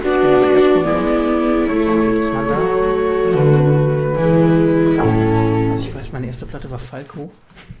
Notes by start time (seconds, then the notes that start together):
0.00 B3 D4 F#4 D5
0.84 G#3 B3 E4
1.67 A3 C#5
2.51 F#3 F#4
3.34 D3 B4
4.15 E3 G#3 E4
5.00 A2 C#4 A4